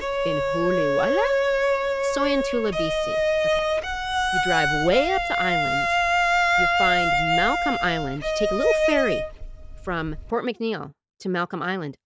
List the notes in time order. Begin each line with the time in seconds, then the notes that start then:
0.00 C#5
2.72 D#5
3.83 F#5
4.90 F5
8.21 D#5